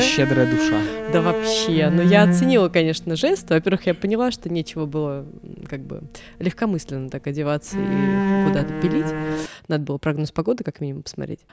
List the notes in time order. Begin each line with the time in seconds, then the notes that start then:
0.00 D#4
0.86 A3
1.74 F3
2.59 A#3
7.71 G3
8.58 D#3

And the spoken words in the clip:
щедрая душа. Да вообще. Но я оценила, конечно, жест. Во-первых, я поняла, что нечего было как бы легкомысленно так одеваться и куда-то пилить. Надо было прогноз погоды как минимум посмотреть.